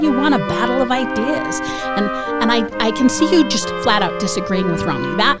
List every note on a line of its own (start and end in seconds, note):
0.00 0.88 G3
0.00 0.44 G4
0.00 0.90 B4
0.00 0.91 D5
0.44 0.89 F4
0.88 1.78 C3
0.88 1.79 D#4
0.88 2.70 G4
0.88 1.78 C5
1.78 2.24 C4
1.78 2.21 D#5
2.21 2.69 A#3
2.21 2.70 D4
2.21 2.66 D5
2.70 3.15 G#3
2.70 3.59 D#4
2.70 3.59 C5
2.70 4.50 C5
3.15 3.58 G3
3.58 4.48 F3
3.58 4.49 G#4
3.58 5.38 D5
4.48 5.37 G3
4.48 4.91 G4
4.48 5.38 B4
4.91 5.36 F4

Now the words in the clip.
You want a battle of ideas. And, and I, I can see you just flat out disagreeing with Romney. That